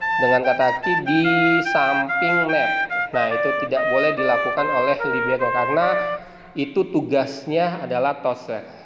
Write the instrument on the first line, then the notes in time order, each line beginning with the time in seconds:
trumpet
0.00 A5
0.43 G5
0.59 A#5
0.82 A5
1.05 G5
1.23 F5
1.64 G5
2.07 F5
2.47 G5
2.89 F5
3.13 D#5
3.30 D5
3.75 D#5
4.16 D5
4.57 C5
4.99 A#4
5.39 C5
5.80 D5